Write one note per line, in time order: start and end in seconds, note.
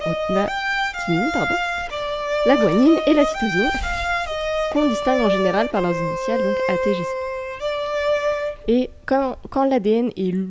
0.00 0.47 D#5
0.47 0.93 G5
0.93 1.88 F5
1.90 2.85 D5
2.86 3.33 D#5
3.33 3.81 G5
3.82 4.26 F5
4.26 4.74 D#5
4.76 5.71 D5
5.74 7.60 C5
7.60 8.55 D5